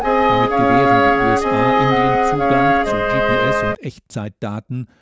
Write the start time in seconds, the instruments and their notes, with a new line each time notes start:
0.00 bassoon C4, clarinet G#4, oboe D#5, flute G#5
0.49 bassoon C#4, oboe C#5, flute F5
1.16 flute F#5
1.40 bassoon C4, oboe D#5, flute G#5
1.89 flute F#5
2.36 bassoon C#4, oboe C#5, flute F5
2.84 bassoon G#3, oboe C5, flute D#5